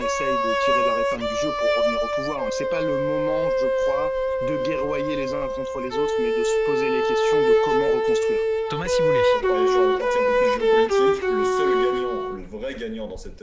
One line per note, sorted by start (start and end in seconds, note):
0.00 1.18 C#5
1.20 2.38 D5
2.38 5.89 C5
5.89 8.83 A4
8.85 9.42 B4
9.42 10.00 F#4
10.00 10.59 B4
10.59 10.89 A4
10.89 11.18 G4
11.21 12.39 F#4